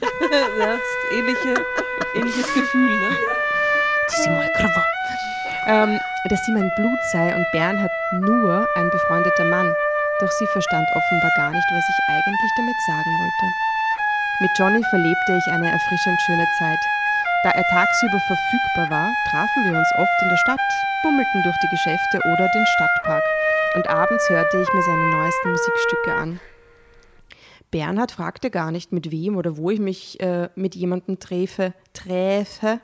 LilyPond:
\new Staff \with { instrumentName = "trumpet" } { \time 4/4 \tempo 4 = 73 b'2. cis''4 | d''4 e''4 fis''2 | e''2 d''2~ | d''4 f''4 g''4 a''4~ |
a''4 gis''4 fis''4 gis''4~ | gis''4 f''4 g''4 gis''4 | f''4 g''2 f''4 | dis''4 d''4 c''4 ais'4 | }